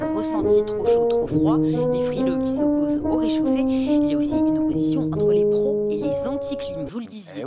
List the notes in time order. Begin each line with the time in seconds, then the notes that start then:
0.00 D#4
0.42 G#3
0.84 A#3
1.31 D#3
1.73 B3
2.17 C4
2.56 D4
3.04 D#4
3.44 C4
3.86 D4
4.31 D#4
4.71 D#3
5.14 G#3
6.01 C#4